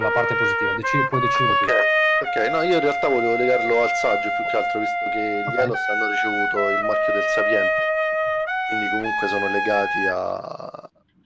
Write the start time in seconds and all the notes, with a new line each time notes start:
0.00 A#4
0.82 C5
1.11 C#5
1.67 D#5
2.24 F5
5.72 F#5
6.56 E5
6.82 D#5
8.46 F#5
9.03 G#5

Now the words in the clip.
la, parte positiva, Deci- puoi decidere okay. Ok, no, io in realtà volevo legarlo al saggio più che altro, visto che gli okay. Elos hanno ricevuto il marchio del sapiente, quindi comunque sono legati a,